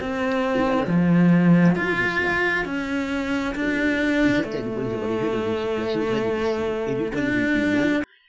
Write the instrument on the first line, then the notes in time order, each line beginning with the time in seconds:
cello
0.00 C4
0.87 F3
1.75 F4
2.65 C#4
3.55 D4
4.43 A3
7.13 D4